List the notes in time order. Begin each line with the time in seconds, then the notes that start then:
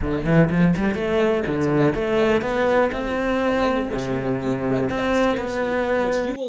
0.01 D3
0.24 E3
0.50 F3
0.76 G3
0.94 A3
1.46 D3
1.94 A3
2.41 B3
2.92 C4
3.93 C3
4.89 C4
5.37 B3